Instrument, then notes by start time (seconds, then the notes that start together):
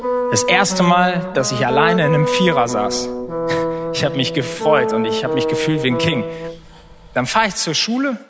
bassoon
0.00 B3
0.68 F#3
1.32 G#3
1.66 A3
2.00 B3
2.65 B2
3.27 E3
4.58 A3
5.24 D#3
5.88 E3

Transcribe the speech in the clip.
Das erste Mal, dass ich alleine in einem Vierer saß. Ich habe mich gefreut und ich habe mich gefühlt wie ein King. Dann fahre ich zur Schule.